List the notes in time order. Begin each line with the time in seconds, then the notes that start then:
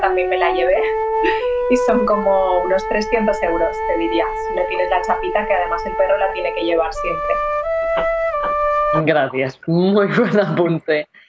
0.00 F#4
0.74 A4
1.39 B4
2.12 A4
6.94 D5
7.62 E5
8.31 D5